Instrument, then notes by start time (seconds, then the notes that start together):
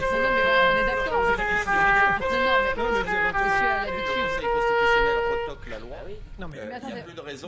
oboe
0.00 C5
1.10 A#4
1.37 G#4
1.65 G4
2.20 C5
2.76 A#4
3.06 G#4
3.33 G4
3.86 C5
4.42 A#4